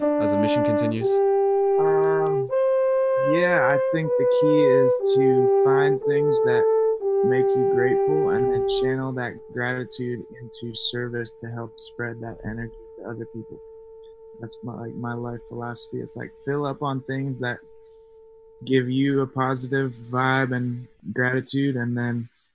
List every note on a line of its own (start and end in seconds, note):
0.00 0.98 D4
1.00 2.49 G4
2.49 3.99 C5
4.01 4.99 B4
4.99 5.99 G4
6.00 7.00 A4
7.00 9.00 G4
9.00 21.00 A4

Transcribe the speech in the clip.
as the mission continues? Um, yeah, I think the key is to find things that make you grateful and then channel that gratitude into service to help spread that energy to other people. That's my like my life philosophy. It's like fill up on things that give you a positive vibe and gratitude and then